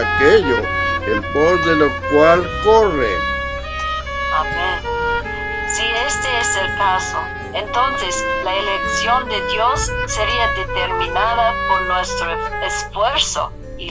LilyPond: \new Staff \with { instrumentName = "oboe" } { \time 4/4 \tempo 4 = 149 gis'4 ais'8 cis''4 c''8 cis''4~ | cis''4 c''4 dis''4 cis''4~ | cis''4 dis''4 cis''4 gis'4 | ais'4 gis'2.~ |
gis'2. cis''4 | c''4 cis''2 b'4 | a'8 b'8 cis''4. b'8 a'8 b'8 | cis''2 b'8 a'8 gis'4 | }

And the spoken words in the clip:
aquello en pos de lo cual corre. Amén. Si este es el caso, entonces la elección de Dios sería determinada por nuestro esfuerzo y